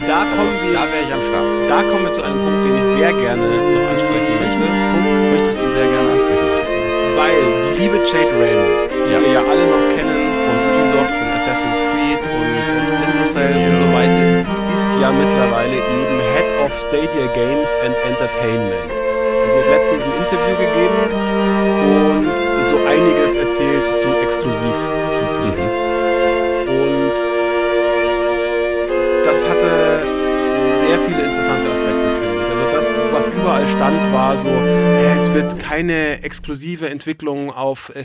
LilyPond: <<
  \new Staff \with { instrumentName = "violin" } { \time 4/4 \tempo 4 = 54 f''4 d''4 dis''4 f''4~ | f''4 dis''2 d''4 | c''4 f''2 g''4 | f''4 dis''2 d''4~ |
d''4 c''4 d''4 dis''4 | f''8 dis''8 d''4 dis''4 f''4 | d''2 c''8 d''8 dis''4 | f''8 dis''8 d''4 dis''4 d''4 | }
  \new Staff \with { instrumentName = "violin" } { \time 4/4 ais'2. c''4 | ais'8 a'8 g'4 c''4 ais'8 gis'8 | g'4 c''4 ais'2 | a'4 ais'4 c''4 ais'4~ |
ais'4 c''4 ais'2 | c''4 ais'2 c''4 | ais'2 gis'4 g'4 | f'2 ais'4 a'4 | }
  \new Staff \with { instrumentName = "viola" } { \time 4/4 d'8 dis'8 f'4 g'4 f'8 dis'8 | d'4 dis'4 f'2 | dis'8 d'8 c'4 d'4 dis'8 d'8 | c'4 g'4 f'2~ |
f'2. g'4 | f'2 g'4 f'4~ | f'2. dis'8 d'8 | c'4 ais2 d'4 | }
  \new Staff \with { instrumentName = "cello" } { \time 4/4 ais4 gis4 g4 d4 | g4 c'8 ais8 a4 ais4 | c'8 ais8 a4 ais4 dis4 | f4 g4 a4 ais4~ |
ais4 a4 ais8 a8 g4 | a4 ais4 dis4 a4 | ais2 b4 c'4 | a4 ais8 a8 g4 f4 | }
>>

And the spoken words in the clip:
Da also, kommen wir- Da wäre ich am Start. da kommen wir zu einem Punkt, den ich sehr gerne noch ansprechen möchte. Welchen Punkt möchtest du sehr gerne ansprechen, Markus Rehmer? Weil die liebe Jade Raymond, die Ja. wir ja alle noch kennen von Ubisoft, von Assassin's Creed und äh, Splinter Cell Yo. und so weiter, die ist ja mittlerweile eben Head of Stadia Games and Entertainment. Und die hat letztens ein Interview gegeben und so einiges erzählt zu Exklusivtiteln. Mhm. Und das hatte sehr viele interessante Aspekte, finde ich. Also das, was überall stand, war so, äh, es wird keine exklusive Entwicklung auf äh,